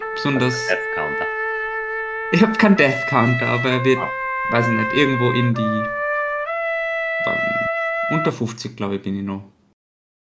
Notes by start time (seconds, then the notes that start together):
0.00 A4
2.76 E5
3.69 C5
5.54 D5
6.46 E5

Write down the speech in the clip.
Besonders. Death Counter. Ich habe keinen Death Counter, aber er wird, oh. weiß ich nicht, irgendwo in die unter 50, glaube ich, bin ich noch.